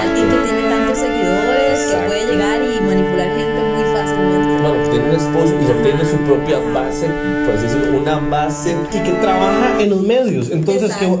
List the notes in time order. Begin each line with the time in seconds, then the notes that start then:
0.00 C#4 E4 A4 E5
0.46 A3 C#4
0.95 D4 F5
1.87 F#5
2.81 D3
7.05 D4
7.96 D3
8.90 A3 C#4 E5
9.37 G4